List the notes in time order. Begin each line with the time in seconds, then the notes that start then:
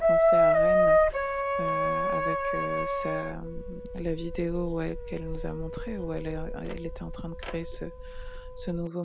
0.00 E5
0.53 D#5
1.13 C#5
3.34 B4